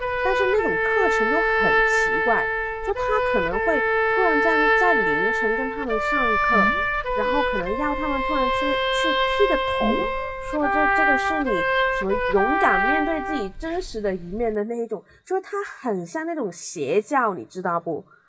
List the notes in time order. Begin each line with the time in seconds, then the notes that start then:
0.00 B4
0.57 A4
2.95 B4
3.51 A4
5.89 D5
7.04 B4
7.64 C5
10.61 G4
11.45 C5
12.08 B4
12.34 G4